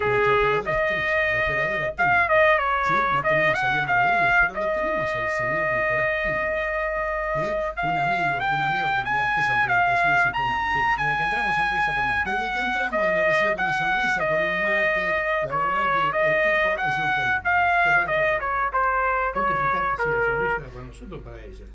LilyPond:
\new Staff \with { instrumentName = "trumpet" } { \time 4/4 \tempo 4 = 93 gis'4 dis''2 f''8 dis''8 | cis''4 dis''8 fis''8 f''4 dis''4~ | dis''1 | f''4 g''4 gis''4 f''4 |
ais''4 gis''2 fis''4 | dis''4 fis''4 dis''2 | cis''4 dis''4 fis''4 f''4 | dis''8 cis''8 c''4 cis''4 ais'4 | }